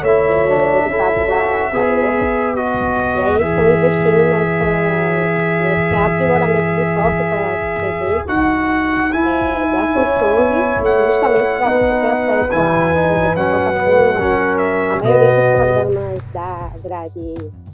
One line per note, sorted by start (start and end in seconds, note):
0.00 0.86 A3
0.00 0.48 E4
0.00 0.85 C#5
0.00 2.56 E5
0.48 0.90 D4
0.86 1.71 C#4
0.86 1.29 E4
0.86 1.72 A4
1.29 1.71 F#4
1.71 3.40 B3
1.71 2.56 G#4
1.71 9.94 B4
2.56 3.40 F#4
2.56 3.39 D#5
3.39 8.26 E3
3.39 8.27 G#4
3.39 8.24 E5
8.27 9.12 D#4
8.27 9.11 F#4
8.27 9.12 F#5
9.12 9.52 E4
9.12 11.64 E4
9.12 10.81 G#5
9.52 9.95 D#4
9.94 10.37 C#4
9.94 11.63 C#5
10.37 10.79 B3
10.79 11.64 A3
10.79 12.51 F#5
11.64 12.50 B3
11.64 12.48 D#4
11.64 14.17 B4
12.51 13.35 E3
12.51 12.94 E4
12.51 13.35 G#5
12.94 13.36 D#4
13.35 15.02 F#3
13.35 13.72 C#4
13.35 14.58 F#5
13.72 14.14 B3
14.17 15.04 C#4
14.17 15.02 A#4
14.58 15.00 E5
15.02 15.86 B2
15.02 15.89 B3
15.02 15.88 F#4
15.02 15.89 D#5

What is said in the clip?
e é derivado da, da Globo. E aí eles estão investindo nessa, nesse aprimoramento do software para as TVs é, da Samsung, justamente para você ter acesso a, por exemplo, votações. A maioria dos programas da grade